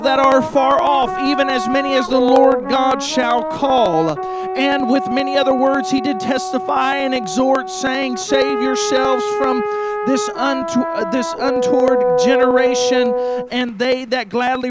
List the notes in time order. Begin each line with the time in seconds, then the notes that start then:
0.00 D#4
0.54 E4
0.78 F4
1.05 F#4
2.10 B3
2.62 C#4
3.08 D#4
3.63 E4
4.15 F#4
8.28 G#4
10.34 E4
11.40 B3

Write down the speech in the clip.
that are far off, even as many as the Lord God shall call. And with many other words, he did testify and exhort, saying, Save yourselves from this, uh, this untoward generation. And they that gladly